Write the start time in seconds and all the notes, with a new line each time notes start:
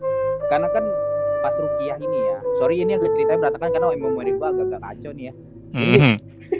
0.00 C5
0.40 D5
2.00 C5
2.42 B4
2.78 A4
3.61 B4
4.00 A4
4.22 G4
4.41 F#4